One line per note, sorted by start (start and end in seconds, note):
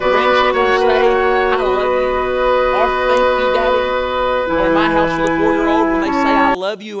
0.00 0.53 B3
0.00 4.46 F#4
0.00 0.53 B4
0.00 0.53 D5
0.53 1.58 A#3
0.53 0.79 C#5
0.53 1.58 F#5
0.79 1.04 B4
1.04 1.57 C#5
1.57 4.48 B3
1.57 6.04 B4
1.57 4.47 D#5
4.46 5.53 E3
4.46 6.55 E4
4.46 6.04 G#5
5.55 6.04 E4
6.04 6.55 C#4
6.04 6.55 C#5
6.04 6.55 A5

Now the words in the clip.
grandchildren say, I love you, or thank you, Daddy, or in my house with a four year old, when they say, I love you,